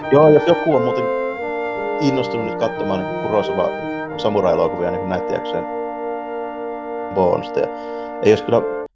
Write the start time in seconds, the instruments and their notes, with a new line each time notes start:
0.00 trombone D#4, tuba D#4, horn A#4, trumpet G5
0.35 trombone D4
0.69 tuba A3, trombone C4, horn C5, trumpet F5
1.36 tuba A#3, trombone D4, horn A#4
1.75 tuba G#3
2.07 tuba G3
2.39 tuba F3
2.60 trumpet G5
2.74 tuba D#3, trombone D#4
3.08 tuba F3
3.42 tuba G3
3.79 tuba D#3
4.08 tuba A#3, trombone D4, trumpet F5
8.53 tuba A3, horn C5